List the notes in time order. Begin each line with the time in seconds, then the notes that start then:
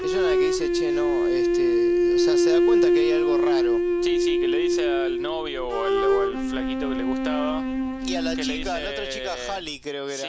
0.00 F#4
0.59 F4
5.70 G4
6.31 C4